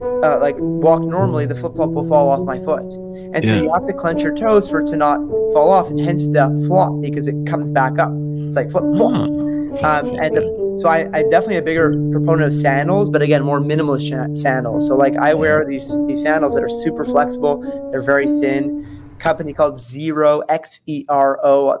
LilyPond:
\new Staff \with { instrumentName = "tuba" } { \time 4/4 \tempo 4 = 102 b4 e4 b,4 e4 | fis2 b8 cis'8 d'8 cis'8 | d'4 a4 d2~ | d2. d'4~ |
d'8 cis'8 b8 a8 g4 a4 | d1~ | d4 d'4 cis'4 d'4 | ais4 b4 cis'4 d'4 | }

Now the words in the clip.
uh, like walk normally, the flip flop will fall off my foot, and so you have to clench your toes for it to not fall off, and hence the flop because it comes back up. It's like flip flop. Ah, Um, and yeah. the, so I, I'm definitely a bigger proponent of sandals, but again, more minimalist cha- sandals. So like I wear these these sandals that are super flexible. They're very thin. Company called Xero X E R O.